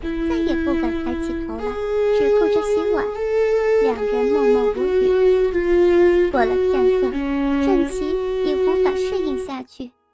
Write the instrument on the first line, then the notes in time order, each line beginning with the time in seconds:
viola
0.02 E4
1.59 G#4
3.16 A4
3.95 G#4
4.75 F#4
5.52 F4
6.34 F#4
7.12 C#4
7.89 F#4